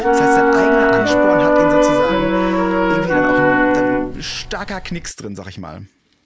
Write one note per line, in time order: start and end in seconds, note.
0.00 1.04 A#3
0.00 1.03 C#4
0.00 1.54 F#4
0.00 0.51 F#5
0.53 1.03 E5
1.03 2.08 B3
1.03 2.03 D4
1.03 2.05 D5
1.54 2.56 B4
2.03 3.10 F#3
2.03 3.05 E4
2.03 3.03 C#5
2.57 3.07 A#4
3.03 4.10 D4
3.03 4.09 F#4
3.03 4.05 B4
3.10 4.11 B2